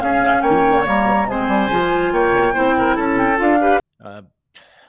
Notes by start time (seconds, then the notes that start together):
0.00 C#4 G#4 F5
0.41 A#3 C#5 G5
0.82 G3 A#3 A#5
1.28 G#3 C4 C5 G#5
1.48 G3
1.70 F3 F4
2.12 A#3 C#5 G5
2.53 C4 E4 C5
2.78 A#4
2.95 C#4 A4 A5
3.17 G5
3.36 D4 F4 F5
3.60 G4 B4